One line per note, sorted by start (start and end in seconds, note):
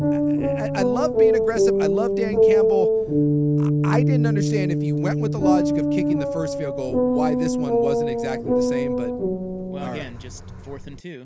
0.00 0.38 D4
0.41 0.78 C#4
0.78 1.14 B3
1.14 1.52 A3
1.55 2.31 G3
2.32 3.07 A3
3.07 5.38 D3
5.40 6.14 D4
6.14 6.91 C#4
6.92 7.66 B3
7.66 8.43 A#3
8.47 9.19 B3
9.19 9.96 F#3